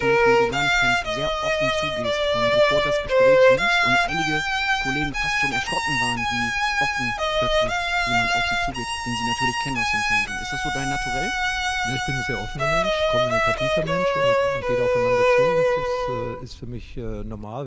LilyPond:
\new Staff \with { instrumentName = "violin" } { \time 4/4 \tempo 4 = 117 ais'4 f''4 dis''2 | d''2 c''4 f''4 | g''2 gis''8. g''16 ais''4 | gis''2 dis''4 f''4~ |
f''4 ais''2 gis''4 | fis''1~ | fis''8 e''8 dis''4 e''8 dis''8 cis''4~ | cis''8 b'2.~ b'8 | }